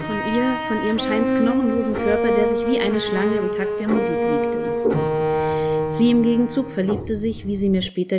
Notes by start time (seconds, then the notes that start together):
0.00 D#4
0.97 C4
1.97 A#3
2.92 G#3
3.93 A#3
4.93 D#3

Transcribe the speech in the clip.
von ihr, von ihrem scheins knochenlosen Körper, der sich wie eine Schlange im Takt der Musik wiegte. Sie im Gegenzug verliebte sich, wie sie mir später